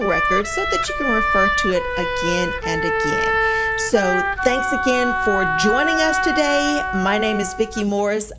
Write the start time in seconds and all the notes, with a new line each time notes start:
0.00 D5
0.43 E5
0.87 D5
1.74 B4
2.61 A4
3.93 G4
4.36 F#4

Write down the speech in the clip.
record so that you can refer to it again and again. So, thanks again for joining us today. My name is Vicki Morris.